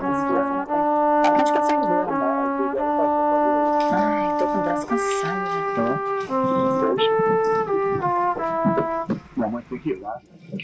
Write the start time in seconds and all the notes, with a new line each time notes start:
0.00 C#4
0.67 D4
2.08 C#4
2.77 D4
4.89 G4
6.27 C4
6.97 A4
7.66 G4
8.01 F4
8.38 E4